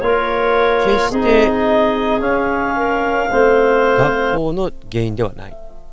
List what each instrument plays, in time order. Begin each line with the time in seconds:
0.00 tuba A#3, trombone F4, clarinet A#4 C#5
1.10 tuba C4, trombone D#4, clarinet G#4 D#5
2.20 tuba C#4, trombone C#4, clarinet F5
2.75 clarinet A#4
3.30 tuba A3, trombone C4, clarinet C5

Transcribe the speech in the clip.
決して学校の原因ではない